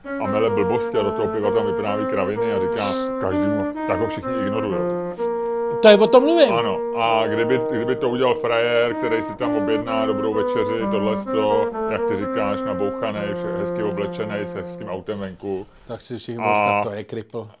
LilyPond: \new Staff \with { instrumentName = "bassoon" } { \time 4/4 \tempo 4 = 128 cis'8 c'8 ais4 a4 ais4 | c'4 ais4 c'4 d'4 | dis'4 c'4 f4 ais4~ | ais2. dis4~ |
dis2. dis'4 | d'4 c'4 b4 g4 | c'8 ais8 a8 ais8 c'2 | f1 | }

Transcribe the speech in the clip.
a mele blbosti a do toho piva tam vypráví kraviny a říká každému, tak ho všichni ignorujou. to je o tom mluvím. Ano, a kdyby, kdyby to udělal frajer, který si tam objedná dobrou večeři, tohle, jak ty říkáš, nabouchaný, hezky oblečený, s hezkým autem venku, Tak si všichni A- to je kripl.